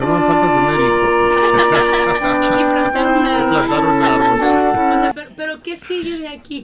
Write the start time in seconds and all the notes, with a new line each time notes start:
0.00 D4 F4 D5 A5
0.71 A#3 A#5
2.18 B3 D4 G5
2.91 C4 E4 C5
3.31 A#4
3.67 C#4 A4 A5
4.37 D4 F#4 F#5
4.73 C#4 E4